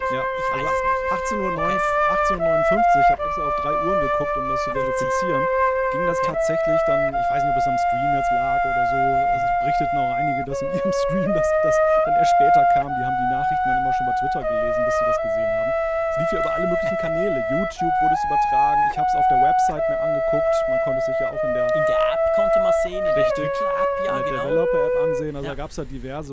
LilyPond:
\new Staff \with { instrumentName = "flute" } { \time 4/4 \tempo 4 = 76 c''2 d''4 e''8 f''8 | d''2 c''2 | e''4 f''2.~ | f''4~ f''16 cis''4 dis''4 f''8.~ |
f''16 fis''2 dis''4 e''8.~ | e''2~ e''8 fis''8 gis''4 | fis''4 e''2 dis''4 | e''4 dis''8 cis''4. b'4 | }